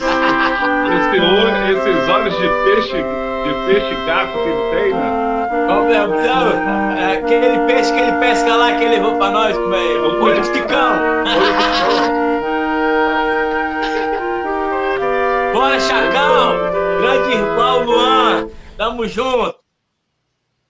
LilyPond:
<<
  \new Staff \with { instrumentName = "flute" } { \time 4/4 \tempo 4 = 104 c''4 g''2 e''4 | d''4 e''2.~ | e''8 f''2 g''4.~ | g''8 f''2.~ f''8~ |
f''8 d''2 dis''4 f''8~ | f''4. g''2~ g''8~ | g''2 f''4 e''4 | d''2 e''4 c''4 | }
  \new Staff \with { instrumentName = "oboe" } { \time 4/4 g'4. a'8 b'4 c''4 | d''4 c''2.~ | c''4. ais'2~ ais'8~ | ais'1~ |
ais'2 gis'8 fis'4 b'8~ | b'8 ais'2.~ ais'8~ | ais'4. c''8 d''4 c''4~ | c''4 b'2 a'4 | }
  \new Staff \with { instrumentName = "clarinet" } { \time 4/4 e'4 d'4 g'2~ | g'1~ | g'8 c'4 d'4 dis'4.~ | dis'8 d'2.~ d'8~ |
d'8 f'2 dis'4.~ | dis'8 d'4 dis'2~ dis'8~ | dis'8 f'8 g'2. | a'4 g'4 gis'4 e'4 | }
  \new Staff \with { instrumentName = "bassoon" } { \time 4/4 c'4 b4 g4 c'4 | b4 c'2~ c'8 ais8~ | ais8 a4 ais4 dis8 f8 g8 | dis8 ais2.~ ais8~ |
ais2~ ais8 b8 ais8 gis8~ | gis8 ais4 dis2~ dis8~ | dis4 dis'4 b4 c'4 | f2 e4 a4 | }
>>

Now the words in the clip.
Esse, esses olhos de peixe, de peixe gato que ele tem, né? É aquele peixe que ele pesca lá, que ele levou para nós, como é? é olho de cão. Olho de cão. Bora, Chacal! Grande irmão Luan, tamo junto.